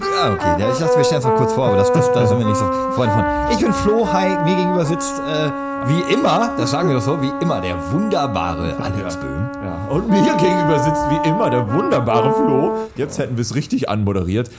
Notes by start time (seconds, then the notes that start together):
0.01 G4
0.40 D4
0.60 C4
0.81 B3
1.21 A3
1.64 B3
2.41 C4
3.02 D4
3.61 C#4
4.03 D4
4.85 C#4
10.08 D4
11.66 C#4
12.08 A3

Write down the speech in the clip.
Ja, okay. Ja, ich dachte, wir stellen es noch kurz vor, aber das, das, da sind wir nicht so Freunde von. Ich bin Flo, hi. Mir gegenüber sitzt, äh, wie immer, das sagen wir doch so, wie immer, der wunderbare Alex Böhm. Ja. Und mir gegenüber sitzt wie immer der wunderbare Flo. Jetzt hätten wir es richtig anmoderiert.